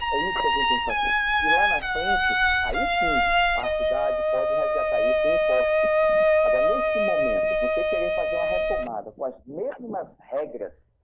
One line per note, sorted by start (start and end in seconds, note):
0.00 0.89 A#5
0.89 1.80 G#5
1.81 2.72 F#5
2.73 3.62 F5
3.62 8.85 D#5